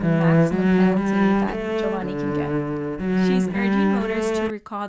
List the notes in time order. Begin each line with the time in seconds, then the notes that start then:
0.02 E3
0.51 F#3
0.97 G3
1.51 A3
2.02 D3
2.98 F#3
3.53 G3
4.01 A3